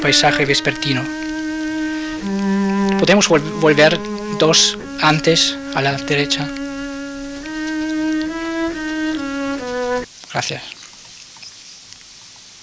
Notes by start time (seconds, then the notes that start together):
0.00 D4
0.45 D#4
2.21 G3
3.05 G#3
4.83 C#4
7.42 D#4
8.28 E4
8.73 D#4
9.15 C#4
9.58 B3